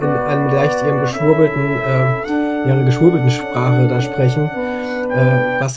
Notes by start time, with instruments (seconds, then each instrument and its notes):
0.00 tuba B3, trombone F#4, horn B4, trumpet D5
1.11 tuba C#4, trombone E4, horn A4, trumpet E5
2.24 trombone D4, tuba D4, trumpet F#5
3.39 tuba C#4
3.64 tuba D4
3.99 tuba C#4
4.53 tuba B3, horn B4
5.08 trumpet G5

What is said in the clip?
in einem leicht ihrem geschwurbelten, äh, ihrer geschwurbelten Sprache da sprechen, äh, was